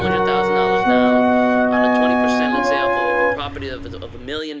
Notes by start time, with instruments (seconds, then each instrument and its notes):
0.00 tuba F#3, trombone F#4, horn A#4, trumpet F#5
0.85 tuba B3, horn D#5
1.70 trumpet G#5
2.51 tuba C#4, trombone F4, horn C#5
2.97 horn B4